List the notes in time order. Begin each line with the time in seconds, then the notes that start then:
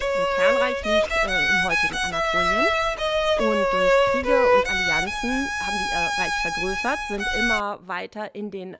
0.00 C#5
0.83 D#5
1.09 E5
1.27 F#5
1.69 G#5
1.92 F#5
2.12 E5
2.98 D#5
3.38 C#5
4.24 B4
4.65 F#5
5.06 G#5
7.19 F#5